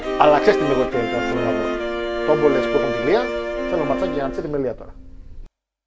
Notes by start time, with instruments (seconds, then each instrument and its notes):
0.00 cello C4, viola D#4, violin G4 D#5
0.90 cello A3, viola C4, violin F4 F5
1.35 violin D#5
1.76 viola A#3, cello A#3, violin D5
3.55 viola C4